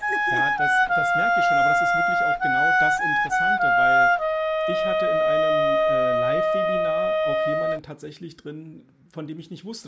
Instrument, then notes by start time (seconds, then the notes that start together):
clarinet
0.00 G#5
0.57 F#5
0.88 F5
2.38 F#5
2.98 G#5
3.29 F#5
3.58 F5
4.18 D#5